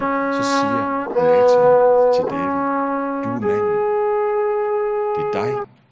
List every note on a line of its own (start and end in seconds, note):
0.00 1.10 C#4
1.13 2.26 B3
2.28 3.41 C#4
3.41 5.64 G#4